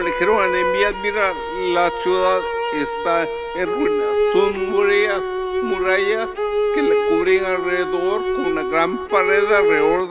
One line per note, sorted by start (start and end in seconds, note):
0.00 0.91 B4
0.91 3.63 A#4
3.63 4.54 G#4
4.56 6.35 F#4
6.35 7.26 G#4
7.26 9.08 F#4
9.09 10.00 G#4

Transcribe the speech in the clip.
le dijeron a Nehemías, mira, la ciudad está en ruinas. Son murallas, murallas que le cubren alrededor con una gran pared alrededor